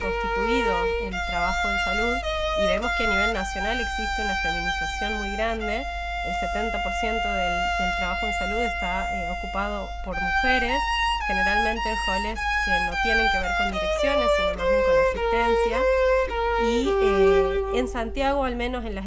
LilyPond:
\new Staff \with { instrumentName = "violin" } { \time 4/4 \tempo 4 = 107 ais'2 f''2 | dis''4 f''4 g''2~ | g''2 f''2~ | f''1~ |
f''2 g''4 ais''4 | gis''4 ais''4 gis''4 g''4 | f''8 dis''8 d''4 c''4 ais'4 | c''4 ais'4 g'2 | }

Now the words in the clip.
constituido el trabajo en salud y vemos que a nivel nacional existe una feminización muy grande. El 70% del, del, trabajo en salud está eh, ocupado por mujeres, generalmente en roles que no tienen que ver con direcciones, sino más bien con asistencia. Y eh, en Santiago, al menos en las,